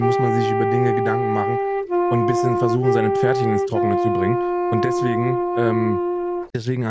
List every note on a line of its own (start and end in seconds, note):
0.00 1.85 G4
1.85 2.78 F4
2.78 3.68 G4
3.68 6.45 F4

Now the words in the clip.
muss man sich über Dinge Gedanken machen und ein bisschen versuchen, seine Pferdchen ins Trockene zu bringen. Und deswegen, ähm, deswegen